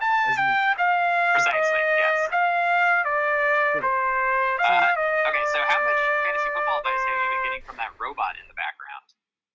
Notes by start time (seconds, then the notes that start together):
0.00 A5
0.37 G5
0.77 F5
1.52 D#5
2.31 F5
3.04 D5
3.82 C5
4.58 F5
4.96 D#5
5.32 D5
6.84 C5